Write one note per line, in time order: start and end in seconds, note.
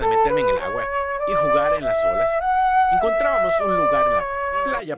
0.01 0.28 A4
0.28 0.58 B4
0.59 1.19 C#5
1.19 1.79 D5
1.81 2.40 E5
2.40 3.00 F#5
3.00 3.59 E5
3.59 4.19 D5
4.19 4.79 C#5